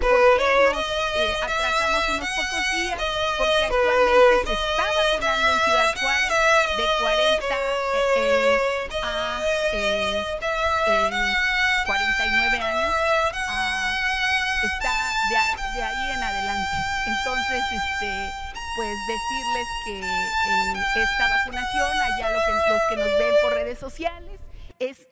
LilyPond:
\new Staff \with { instrumentName = "violin" } { \time 4/4 \tempo 4 = 81 b'8 cis''8 dis''4 e''4 fis''4 | dis''4 b'4 dis''4 e''4 | fis''8 e''8 dis''4 cis''2 | dis''2 e''4 fis''4 |
g''4 e''4 fis''2 | a''4 g''2.~ | g''4 ais''2 a''4 | g''4 fis''4 e''4 d''4 | }